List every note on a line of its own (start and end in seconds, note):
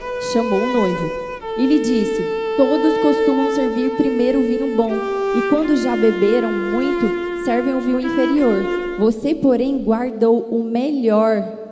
0.00 1.40 B4
1.40 4.88 A4
4.88 5.58 G4
5.62 8.02 F4
8.02 8.37 E4
8.39 9.09 F4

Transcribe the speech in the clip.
chamou o noivo e lhe disse: Todos costumam servir primeiro o vinho bom, e quando já beberam muito, servem o vinho inferior. Você, porém, guardou o melhor